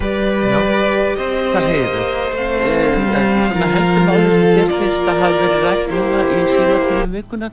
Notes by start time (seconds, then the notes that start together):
0.00 G3 G4 B4 D5
1.15 C4 C5 D#5
1.74 A#3
2.31 A3 C4 F5
2.95 G3
3.50 F3 F4 A#4
4.10 A4
4.67 A#3 A#4 D5
5.87 E4 G4 C5
6.49 C4
6.76 A#3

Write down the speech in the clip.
Já Hvað segir þú? Uh, svona helstu málinn sem þér finnst að hafa verið rætt núna í símatímu vikuna